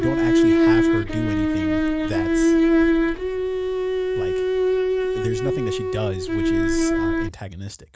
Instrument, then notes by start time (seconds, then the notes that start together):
viola
0.00 E4
1.08 D#4
2.12 E4
3.16 F#4
6.27 E4